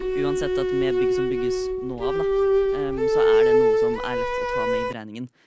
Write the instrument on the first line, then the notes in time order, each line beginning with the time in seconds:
viola
0.00 F#4
1.99 G4
2.97 A4
3.95 B4